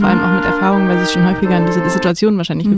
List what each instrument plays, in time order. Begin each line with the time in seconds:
0.00 bassoon A#3, clarinet D4, oboe F4, flute A#4
0.69 bassoon D#3, clarinet D#4, oboe G4
1.43 bassoon D3, oboe A4, flute C5
1.76 bassoon C3